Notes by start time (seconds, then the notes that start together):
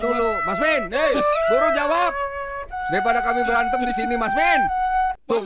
0.00 E5
0.92 C#5
1.12 D5
1.34 E5
1.76 C#5
2.70 F#5
4.24 G5
4.68 F#5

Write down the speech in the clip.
gua. dulu. Mas Min, hei, buru jawab. Daripada kami berantem di sini, Mas Min. Tuh,